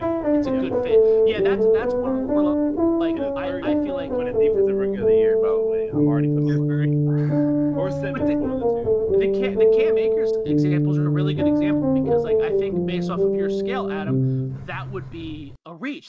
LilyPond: \new Staff \with { instrumentName = "tuba" } { \time 4/4 \tempo 4 = 132 e'8 d'8 c'8 b8 a4 g8 a8 | b8 c'8 d'4 e'4 cis'4 | d'8 cis'8 b8 a8 g4 a4~ | a4 d2. |
d'4 cis'4 d'8 c'8 ais8 a8 | g4 a2 d4~ | d4 d'4 c'8 ais8 a8 g8 | f4 g2 c4 | }